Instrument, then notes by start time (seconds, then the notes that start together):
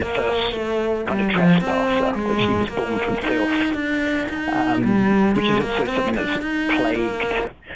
cello
0.01 A#3
0.51 A3
1.09 G3
1.34 F3
1.60 C4
2.14 G#3
2.68 A#3
3.21 D#4
3.74 D4
4.29 D#4
4.84 G3
5.35 G#3
5.61 A#3
5.85 C4
6.16 D4
6.41 D#4
6.95 A#3